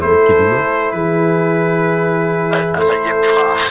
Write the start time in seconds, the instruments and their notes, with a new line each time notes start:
0.00 tuba A3, trombone E4, horn A4, trumpet C5
0.91 tuba E3, horn G#4, trumpet B4
2.75 tuba A3, horn A4, trumpet C5